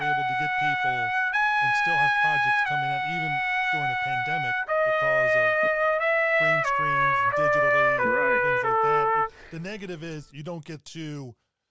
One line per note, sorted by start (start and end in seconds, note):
0.00 1.32 F#5
1.32 2.65 G#5
2.65 4.65 F#5
4.67 5.99 D#5
5.99 6.64 E5
6.64 7.31 C#5
7.32 7.98 D5
7.98 8.63 B4
8.63 9.30 A4